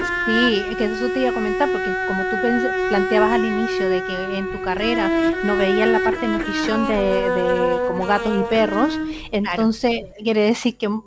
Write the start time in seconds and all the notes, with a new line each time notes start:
0.00 F4
0.51 F#4
4.80 E4
5.32 F#4
6.14 E4
6.42 D#4
6.67 C#4
6.94 B3
8.01 A#3
8.57 D#4